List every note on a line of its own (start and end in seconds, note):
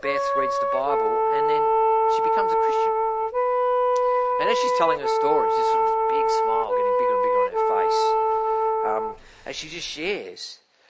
0.00 0.83 C#5
0.83 3.31 A4
3.31 4.98 B4
5.00 6.66 A4
6.67 7.50 B4
7.50 9.17 A4